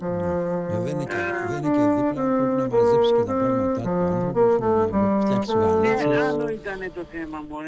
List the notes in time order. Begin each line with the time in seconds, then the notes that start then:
0.00 F3
1.07 F4
1.62 D4
2.15 C4
2.71 A#3
3.26 C4
3.84 F3
4.33 A#3
4.59 A3
4.91 G3
5.46 A3
5.97 D3